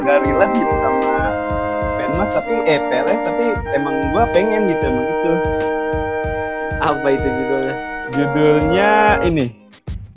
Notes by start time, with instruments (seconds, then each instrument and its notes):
0.00 bassoon C4, horn D#4, flute G4, trumpet C5
0.63 bassoon A#3
1.22 bassoon G#3, flute C5, trumpet F5
2.41 bassoon A#3, horn D4, flute A#4
3.64 bassoon D#3, horn D#4, trumpet G5
6.89 trumpet F#5
8.11 bassoon A#3, horn C#4, trumpet F5
8.71 flute G#4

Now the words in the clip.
gak relate gitu sama Penmas tapi eh PLS tapi emang gue pengen gitu emang itu. apa itu judulnya Judulnya ini.